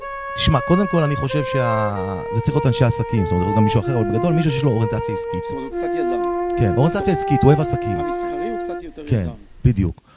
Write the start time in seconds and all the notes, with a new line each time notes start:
0.00 C#5
1.28 C5
1.94 A#4
3.16 A4
3.81 F4
4.47 A#4
5.70 F4
6.95 G4
7.58 F4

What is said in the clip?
תשמע, קודם כל אני חושב שזה צריך להיות אנשי עסקים, זאת אומרת, זה יכול להיות גם מישהו אחר, אבל בגדול מישהו שיש לו אוריינטציה עסקית. זאת אומרת, הוא קצת יזם. כן, אוריינטציה עסקית, הוא אוהב עסקים. המסחרי הוא קצת יותר כן, יזם. בדיוק.